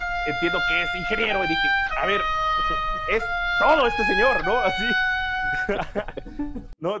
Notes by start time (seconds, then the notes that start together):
0.00 F5
1.28 G5
1.90 D#5
3.18 F5
3.82 G#5
4.42 F#5